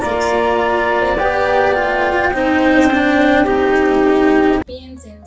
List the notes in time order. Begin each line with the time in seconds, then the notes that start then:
0.00 A#3 F4 D5 A#5
1.15 B3 G4 G5
1.74 F4
2.30 C4 D#4 C5
2.92 D4
3.44 D#4 G4